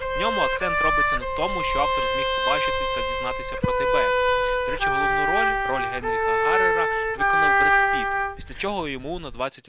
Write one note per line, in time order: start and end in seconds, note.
0.00 0.59 C5
0.59 1.19 D5
1.21 3.61 C5
3.62 4.79 B4
4.79 5.99 G4
6.02 7.18 A4
7.18 8.38 G4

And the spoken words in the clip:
В ньому акцент робиться на тому, що автор зміг побачити та дізнатися про Тибет. До речі, головну роль, роль Генріха Гаррера, виконав Бред Піт, після чого йому на 20